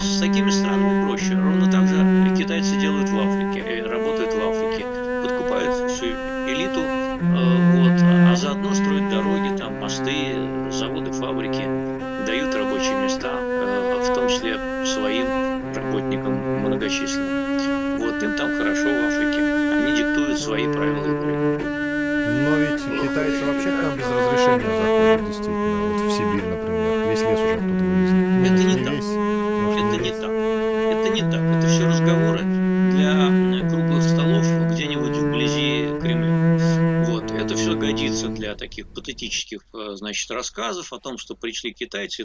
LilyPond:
\new Staff \with { instrumentName = "cello" } { \time 4/4 \tempo 4 = 50 g4 fis4 g4 a4 | b4 c'4 f4 g4 | c2 c'4 b4 | c'4 c4 cis'4 d'4~ |
d'4 d4 d'4 cis'4 | b8 a8 gis4 a4 fis4 | gis4 a4 e4 fis4 | e4 d4 e4 a,4 | }